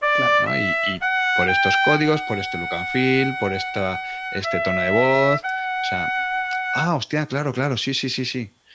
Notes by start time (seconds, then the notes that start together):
0.01 D5
0.46 E5
1.00 F#5
1.47 G5
1.96 F#5
4.43 E5
5.42 F#5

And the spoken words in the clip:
Claro. ¿no? Y, y, por estos códigos, por este look and feel, por esta, este tono de voz. O sea, ah, hostia, claro, claro, sí, sí, sí, sí.